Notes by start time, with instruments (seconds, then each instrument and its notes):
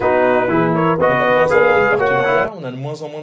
0.00 tuba B3, trombone D#4, horn F#4, trumpet B4
0.48 tuba E3, trombone E4, horn G#4
0.74 horn A#4, trumpet C#5
0.98 tuba B3, trombone F#4, horn B4, trumpet D#5
1.49 tuba A#3, trombone G#4, trumpet F5
1.74 tuba G#3
1.97 tuba A#3, trombone F#4, horn C#5, trumpet F#5
2.23 trombone E4